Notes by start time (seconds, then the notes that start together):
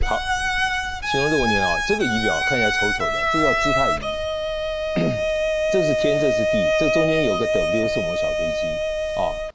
0.02 F#5
1.02 G#5
2.00 F#5
3.00 E5
4.01 D#5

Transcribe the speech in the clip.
好，形容这个问题啊，这个仪表看起来丑丑的，这叫姿态仪。这是天，这是地，这中间有个 W 是我们小飞机 啊，